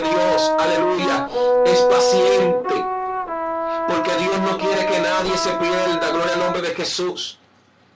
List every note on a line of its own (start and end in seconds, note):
0.00 0.97 D#4
0.97 1.30 C#4
1.32 2.64 B3
2.64 3.27 F#4
3.27 4.59 E4
4.59 5.25 D#4
5.27 6.59 E4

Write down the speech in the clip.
Dios, aleluya, es paciente porque Dios no quiere que nadie se pierda. Gloria al nombre de Jesús.